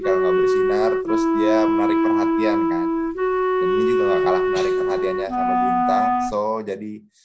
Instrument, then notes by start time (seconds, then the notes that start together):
clarinet
0.00 F#4
1.04 E4
3.14 F#4
5.27 B3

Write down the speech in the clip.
Kalau nggak bersinar terus dia menarik perhatian kan? Dan ini juga nggak kalah menarik perhatiannya sama bintang. So jadi